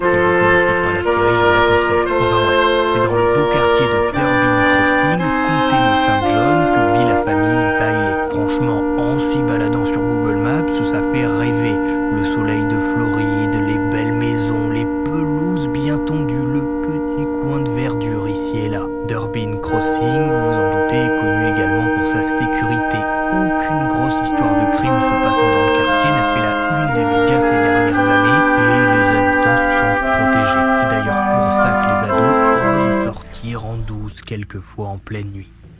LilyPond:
<<
  \new Staff \with { instrumentName = "flute" } { \time 4/4 \tempo 4 = 58 c''4 d''4 c''4 d''4 | g''4 gis''8 g''8 f''4 g''4 | f''1~ | f''1~ |
f''2. g''4~ | g''1~ | g''4 f''2 g''4~ | g''8 f''8 e''4 d''4 c''4 | }
  \new Staff \with { instrumentName = "oboe" } { \time 4/4 a'4 ais'4 c''4 ais'4 | d''4 c''4. ais'4.~ | ais'1~ | ais'1~ |
ais'1~ | ais'1 | c''2 ais'8 gis'8 g'4~ | g'2~ g'8 f'8 e'4 | }
  \new Staff \with { instrumentName = "clarinet" } { \time 4/4 f'1 | d'4 dis'4 f'4 dis'4 | d'1~ | d'1~ |
d'2. dis'4~ | dis'1~ | dis'2 d'2~ | d'4 c'4 b4 c'8 e'8 | }
  \new Staff \with { instrumentName = "bassoon" } { \time 4/4 f4 ais4 a4 ais4 | b4 c'4 d'4 dis'4 | ais1~ | ais1~ |
ais2. dis4~ | dis2 dis'4. d'8 | c'8 ais8 gis4 ais4 b4~ | b4 c'4 g4 a8 g8 | }
>>